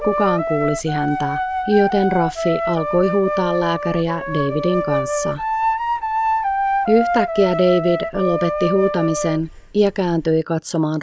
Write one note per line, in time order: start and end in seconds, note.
0.00 0.38 D5
0.38 0.81 E5
0.85 1.71 F#5
1.71 1.89 G5
1.89 2.31 F#5
2.35 2.74 E5
2.74 4.03 D5
4.06 4.48 C#5
4.48 5.34 D5
5.37 5.77 A5
5.77 5.99 A#5
6.00 6.43 A5
6.43 6.85 G5
6.85 7.26 F5
7.26 8.12 E5
8.13 9.42 D5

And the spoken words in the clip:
kukaan kuulisi häntä, joten Raffi alkoi huutaa lääkäriä Davidin kanssa. Yhtäkkiä David lopetti huutamisen ja kääntyi katsomaan